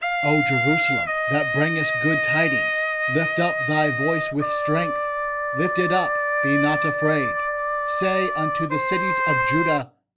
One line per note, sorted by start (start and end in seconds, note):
0.01 1.07 F5
1.07 4.34 D#5
4.39 8.70 D5
8.70 9.79 C5